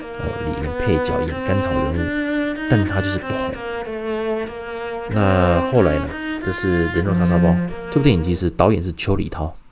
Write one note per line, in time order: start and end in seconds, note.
0.00 0.64 A#3
0.64 1.28 B3
1.30 1.94 C4
1.96 2.55 D4
2.55 2.87 D#4
2.88 3.20 D4
3.21 3.53 C4
3.54 3.85 A#3
3.85 4.47 A3
4.47 5.11 A#3
5.13 5.74 C4
5.74 6.06 C#4
6.10 6.41 D#4
6.41 7.04 F4
7.06 7.68 F3
7.68 8.32 A#3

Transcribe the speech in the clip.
哦，演配角，演甘草人物，但他就是不红。那后来呢？这是《人肉叉烧包》这部电影，其实导演是邱礼涛